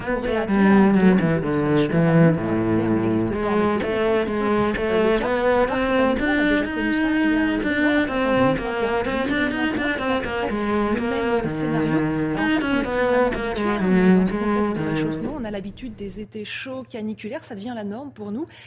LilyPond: \new Staff \with { instrumentName = "cello" } { \time 4/4 \tempo 4 = 126 b8 a8 g4 fis8 e8 d4 | e4 a,2 gis4 | a4 gis4 a4 b4 | c'4 d'4 dis'2 |
d'4 c'4 ais4 c'8 d'8 | dis'8 d'8 c'8 ais8 gis4 ais4 | dis2 dis'8 cis'8 b4 | ais8 gis8 fis4 gis4 dis4 | }